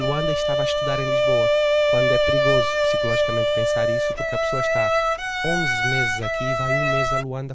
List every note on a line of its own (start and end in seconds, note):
0.00 4.14 D5
4.17 5.17 E5
5.17 6.21 F#5
6.21 7.24 E5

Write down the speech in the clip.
Luanda e estava a estudar em Lisboa. Quando é perigoso psicologicamente pensar isso, porque a pessoa está 11 meses aqui e vai um mês a Luanda